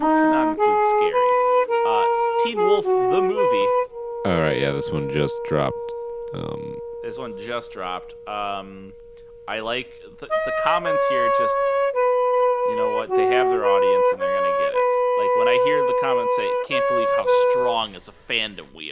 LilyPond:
\new Staff \with { instrumentName = "saxophone" } { \time 4/4 \tempo 4 = 108 dis'4 gis'4 b'4 ais'4~ | ais'8 gis'8 fis'4 b'4 ais'4~ | ais'1~ | ais'1~ |
ais'2~ ais'8 dis''4 cis''8~ | cis''4. b'2 fis'8~ | fis'8 b'4 cis''4 b'4.~ | b'2 cis''4 b'4 | }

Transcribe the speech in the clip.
Should not include scary. Uh, Teen Wolf the movie. All right, yeah, this one just dropped. Um, This one just dropped. Um, I like the, the comments here. Just you know what? They have their audience and they're gonna get it. Like when I hear the comments say, "Can't believe how strong as a fandom we